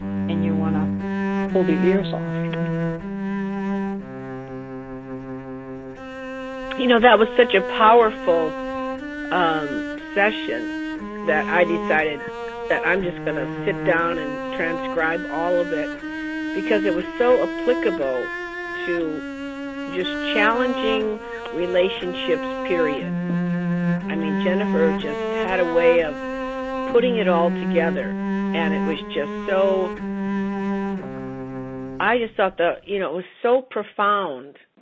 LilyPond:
\new Staff \with { instrumentName = "cello" } { \time 4/4 \tempo 4 = 60 g,4 g8 fis8 e4 g4 | c2 c'4 b4 | c'4 d'4 dis'4 gis4 | ais4 dis4 c'4 d'4 |
dis'4 e'4 f'4 cis'4 | d'8 c'8 ais4 c'4 f4 | g4 a8 b8 c'4 fis4 | g4 gis4 g4 c4 | }